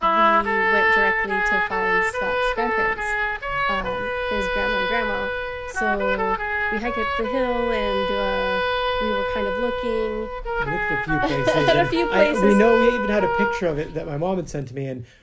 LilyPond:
\new Staff \with { instrumentName = "oboe" } { \time 4/4 \tempo 4 = 141 e'4 a'2 gis'4 | a'4 b'4 a'4 gis'4 | cis''4 b'2.~ | b'4. fis'8 b'8 a'8 gis'4 |
cis''4 b'2.~ | b'1~ | b'8 ais'8 gis'4 fis'8 b'4. | ais'4 b'2 ais'4 | }